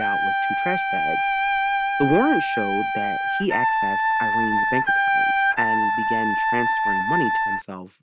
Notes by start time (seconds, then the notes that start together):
0.00 G5
3.49 A5
4.86 G5
5.56 A5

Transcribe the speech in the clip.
out with two trash bags, the warrant showed that he accessed Irene's bank accounts and began transferring money to himself